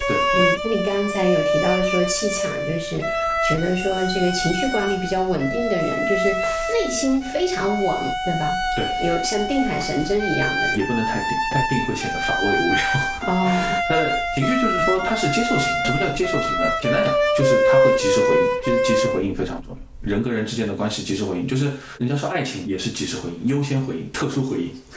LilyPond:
\new Staff \with { instrumentName = "violin" } { \time 4/4 \tempo 4 = 100 cis''4 d''2.~ | d''4 e''4 fis''2~ | fis''4 e''2. | fis''1~ |
fis''4 g''4 a''2 | g''2 f''2 | e''4 f''2 e''4 | d''4 c''4 b'4 c''4 | }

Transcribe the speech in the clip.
对对嗯，那你刚才有提到说气场，就是觉得说这个情绪管理比较稳定的人，就是内心非常稳，对吧？对，有像定海神针一样的也不能太定， 太定会显得乏味无聊。哦，他的情绪就是说他是接受型的。什么叫接受型的？简单讲就是他会及时回应。其实及时回应非常重要，人跟人之间的关系及时回应，就是人家说爱情也是及时回应、优先回应、特殊回应，